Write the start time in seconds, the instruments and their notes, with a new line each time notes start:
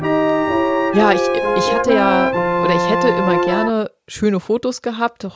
0.00 tuba D#4, trombone G4, horn D#5, trumpet A#5
0.48 tuba E4, horn C#5
0.92 tuba F4, horn C5, trumpet G#5
1.41 tuba G#3, trombone F4
1.66 tuba A#3
1.84 tuba C4, trombone E4, trumpet G5
2.32 tuba F3, trombone F4, trumpet A5
3.25 tuba F4
3.47 trombone E4